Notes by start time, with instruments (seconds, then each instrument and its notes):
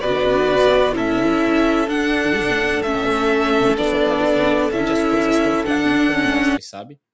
0.00 cello B3, viola F#4, violin B4 D5
0.92 cello C#4, viola E4, violin A4 E5
1.88 cello D4, viola D4, violin F#5
2.82 cello A3, viola C#4, violin E5
3.77 cello B3, viola D4, violin D5
4.70 cello C#4, viola E4, violin E5
5.65 viola D4, cello D4, violin F#5
6.12 viola C#4